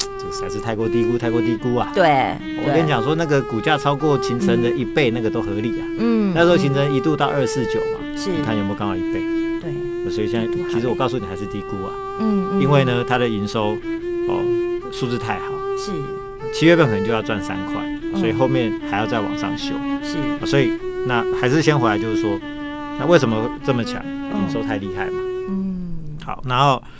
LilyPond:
\new Staff \with { instrumentName = "viola" } { \time 4/4 \tempo 4 = 75 g'4 f'8 e'8 d'4 dis'8 g'8 | gis'4 g'8 f'8 e'2 | g'4 a'4 d'4 e'4 | f'2 g'2~ |
g'4 f'16 e'16 f'4 g'4.~ | g'8 a'4 d'4 e'4 d'8~ | d'8 cis'8 d'8 e'8 fis'4 e'4 | d'4. cis'16 b16 cis'4 fis'4 | }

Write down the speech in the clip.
这个实在是太过低估，太过低估啊。对，我跟你讲说那个股价超过勤诚的一倍，那个都合理啊。嗯，那时候勤诚一度到二四九嘛，是，你看有没有刚好一倍？对，所以现在其实我告诉你还是低估啊，嗯，因为呢，它的营收哦数字太好，是。七月份可能就要赚三块，所以后面还要再往上修，是，所以那还是先回来，就是说，那为什么这么强？营收太厉害嘛，嗯，好，然后